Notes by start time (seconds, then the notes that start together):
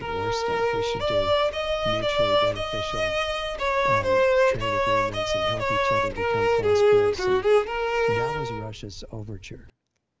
0.00 A#4
1.00 D5
1.52 D#5
2.01 D5
2.55 D#5
3.58 C#5
4.03 C5
4.60 C#5
5.13 D#5
5.59 C#5
6.16 A#4
6.62 G#4
7.18 F#4
7.42 G#4
7.66 A#4